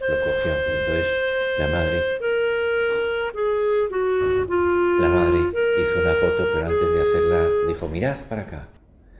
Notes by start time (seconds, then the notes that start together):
0.00 C5
2.20 A#4
3.33 G#4
3.90 F#4
4.47 F4
5.52 A#4
6.66 G#4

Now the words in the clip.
lo cogió. Y entonces la madre, la madre hizo una foto, pero antes de hacerla dijo, mirad para acá.